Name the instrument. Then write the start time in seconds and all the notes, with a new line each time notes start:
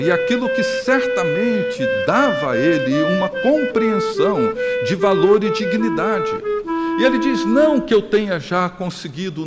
clarinet
0.00 B4
0.42 C5
0.85 B4
1.78 C5
2.09 D5
2.49 C5
2.90 D5
3.32 C5
3.54 B4
3.73 A4
4.14 G4
4.34 A4
4.55 B4
4.98 G4
5.41 A4
5.61 B4
5.79 E4
5.98 A4
6.41 G#4
6.64 E4